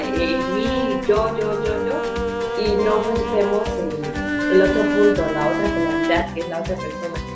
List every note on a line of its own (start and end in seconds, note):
0.00 1.03 C4
1.03 4.13 A#3
4.13 5.16 D4
5.16 6.20 E4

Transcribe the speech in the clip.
en mí, yo, yo, yo, yo, y no vemos el, el otro punto, la otra polaridad que es la otra persona.